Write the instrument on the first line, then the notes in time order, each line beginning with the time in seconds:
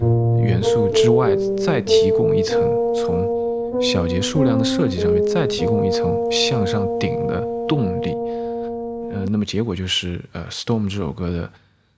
tuba
0.00 A#2
0.62 A#3
0.91 A3
1.23 G3
1.86 A3
2.49 A#3
3.72 B3
4.35 C4
4.96 G#3
5.58 A#3